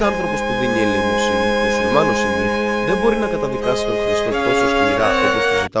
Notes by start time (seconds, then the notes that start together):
0.00 G#3 D#4 C5 G#5
3.61 G#4 D#5
4.30 C#4 C#5 F5
4.99 C4 A#4 F#5
5.35 A#3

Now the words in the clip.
άνθρωπος που δίνει ελεημοσύνη, μουσουλμάνος ή μη, δεν μπορεί να καταδικάσει τον Χριστό τόσο σκληρά όπως του ζητά